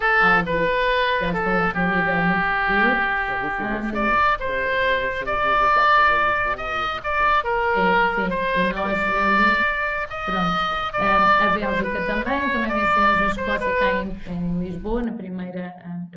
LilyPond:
\new Staff \with { instrumentName = "oboe" } { \time 4/4 \tempo 4 = 137 a'4 b'2 a'4 | g'1~ | g'4 d''4 c''2 | d''2. dis''4 |
d''4 ais'2 c''4 | d''2. dis''4~ | dis''4 d''4. c''8 b'4 | cis''4 d''4. c''8 b'4 | }